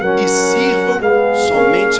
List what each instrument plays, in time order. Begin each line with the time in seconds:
0.00 tuba F#3, trombone C#4, horn A#4, trumpet F#5
0.99 tuba G#3, trombone B3, horn G#4, trumpet F5
1.50 tuba A#3, trombone C#4